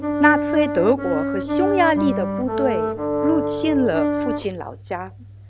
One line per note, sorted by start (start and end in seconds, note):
0.00 0.96 D4
0.96 1.45 C#4
1.46 1.95 D4
1.95 2.44 G3
2.46 2.95 A3
2.96 3.91 D3
3.91 4.40 D4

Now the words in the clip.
纳粹德国和匈牙利的部队入侵了父亲老家，